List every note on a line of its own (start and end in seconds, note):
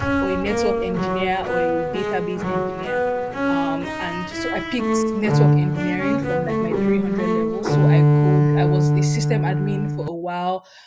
0.00 0.46 C#4
0.48 0.96 A#3
0.97 1.45 F#3
1.46 1.93 B3
1.93 2.41 G#3
2.42 2.84 F#3
2.84 3.32 B3
3.33 3.81 C#4
3.83 4.31 D#4
4.31 4.78 E4
4.78 5.26 A3
5.28 5.76 D3
5.76 5.98 D4
5.98 6.22 C#4
6.23 6.47 B3
6.47 6.71 A3
6.74 7.17 G3
7.17 7.65 A3
7.68 10.08 D3